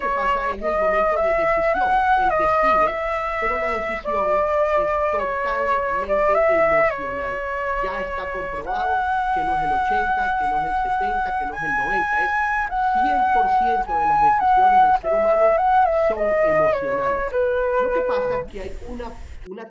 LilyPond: \new Staff \with { instrumentName = "flute" } { \time 4/4 \tempo 4 = 104 cis''4 dis''4 e''4 fis''4 | dis''4 e''2 d''4~ | d''4 cis''4. d''8 e''4 | cis''2. fis''4~ |
fis''1 | gis''2 fis''2 | gis''4 fis''4 e''4 fis''8 e''8 | dis''4 cis''4 b'2 | }